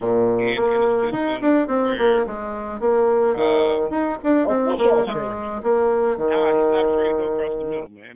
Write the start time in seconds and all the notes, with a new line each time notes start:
0.01 A#2
0.56 A#3
1.11 D#4
1.41 D4
1.67 C4
1.98 A#3
2.26 G#3
2.80 A#3
3.36 D#3
3.90 D#4
4.23 D4
4.47 C4
4.77 A#3
5.06 G#3
5.62 A#3
6.17 D#3